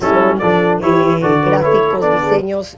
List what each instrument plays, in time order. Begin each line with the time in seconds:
0.00 tuba G3, trombone C#4, horn E4, trumpet A4
0.38 tuba F3, trombone D4, horn A4, trumpet D5
0.81 tuba E3, trombone E4, horn G4, trumpet C#5
1.21 tuba D3, trombone F#4, horn A4, trumpet D5
1.42 horn B4
1.61 tuba A3, trombone E4, trumpet C#5
1.86 horn A4
2.00 tuba B3, trombone D4, trumpet D5
2.22 horn G#4